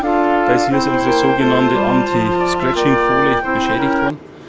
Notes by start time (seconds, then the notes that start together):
0.00 D4 F4 A4 F5
0.69 C4 E4 C5 G5
1.05 A#3
1.37 A3 F4 A5
1.73 G3
2.11 F3
2.38 D5
2.59 E5
2.74 A#3 D5 G5
3.42 C4 E4 C5
3.77 C#4 A#4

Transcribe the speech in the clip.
Da ist hier unsere sogenannte Anti-Scratching-Folie beschädigt worden.